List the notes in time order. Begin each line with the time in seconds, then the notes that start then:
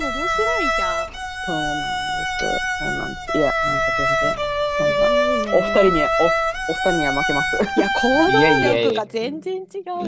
0.00 E5
1.13 F#5
3.27 E5
4.36 D5
5.46 E5
6.54 F#5
7.65 G5